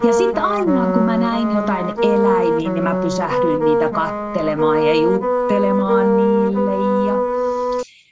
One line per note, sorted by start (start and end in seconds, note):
0.00 0.32 A#3
0.33 0.65 G#3
0.65 1.30 F#3
1.30 1.95 G#3
1.96 2.61 A#3
2.64 3.27 F#3
3.27 3.59 B3
3.59 3.90 A#3
3.90 4.56 G#3
4.56 5.20 A#3
5.20 5.85 B3
5.86 6.52 A#3
6.53 7.83 B3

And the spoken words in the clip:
ja sitten aina kun mä näin jotain eläimiä, niin mä pysähdyin niitä kattelemaan ja juttelemaan niille. Ja